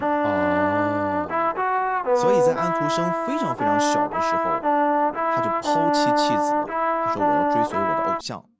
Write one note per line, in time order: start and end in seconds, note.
0.00 1.28 D4
1.29 1.55 E4
1.55 2.04 F#4
2.04 2.55 B3
2.55 3.57 E4
3.59 4.10 D4
4.12 4.62 E4
4.62 5.13 D4
5.14 5.64 E4
5.64 6.67 D4
6.68 7.18 E4
7.18 7.69 D4
7.70 8.21 E4